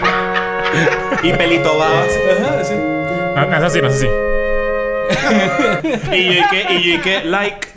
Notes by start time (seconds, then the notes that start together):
0.00 F#3 F#4 A#4 C#5
1.21 C#3 G#4 C#5 F5
1.81 G#3 C5 D#5
2.45 C#3 C#5 F5
2.73 D#3
3.09 F3
3.38 F#3
3.67 G#3 D#5
3.99 C5
5.20 C#4 C#5 F5
5.50 C5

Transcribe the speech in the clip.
Y pelito baba. Ajá, sí. No, no es así, no es así. Y yo y que, y yo y que, like.